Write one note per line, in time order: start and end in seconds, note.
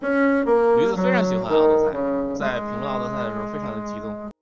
0.02 0.45 C#4
0.45 0.93 A#3
0.96 1.44 F#3
1.48 1.91 D#3
1.91 2.39 C#3
2.39 4.31 G#3